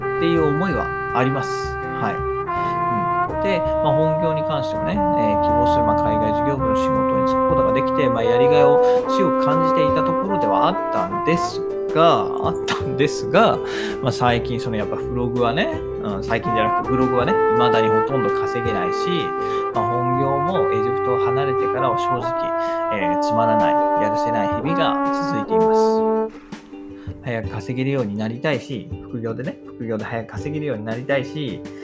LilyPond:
\new Staff \with { instrumentName = "trombone" } { \time 4/4 \tempo 4 = 73 g'2. f'4 | dis'2 d'2 | c'2 b4 c'4~ | c'8 d'8 e'8 f'8 g'2~ |
g'1 | f'8 g'8 a'4 g'2 | f'4 g'4. f'8 e'4 | d'2 cis'4 a4 | }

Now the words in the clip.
ていう思いはあります。はい。で、まあ、本業に関してもね、えー、希望するま海外事業部の仕事に就くことができて、まあ、やりがいを強く感じていたところではあったんですが、あったんですが、まあ、最近、そのやっぱブログはね、うん、最近じゃなくてブログはね、未だにほとんど稼げないし、まあ、本業もエジプトを離れてからは正直、えー、つまらない、やるせない日々が続いています。早く稼げるようになりたいし、副業でね、副業で早く稼げるようになりたいし、